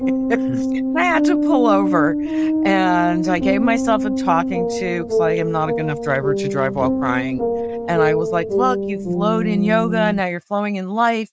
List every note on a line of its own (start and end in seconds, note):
0.00 1.12 C4
1.12 2.25 D4
2.25 3.38 D#4
3.40 4.53 C4
4.53 5.08 A#3
5.08 5.65 A3
5.65 6.21 A#3
6.21 6.78 G3
6.80 7.37 C4
7.38 7.92 A#3
7.92 8.49 A3
8.49 9.05 G3
9.05 10.18 F3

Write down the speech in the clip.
and I had to pull over and I gave myself a talking to because I am not a good enough driver to drive while crying. And I was like, look, you flowed in yoga. Now you're flowing in life.